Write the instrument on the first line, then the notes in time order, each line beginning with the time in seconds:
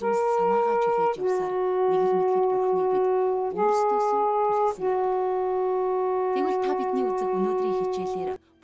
saxophone
0.00 A#4
1.15 F#4
3.53 G#4
4.76 F#4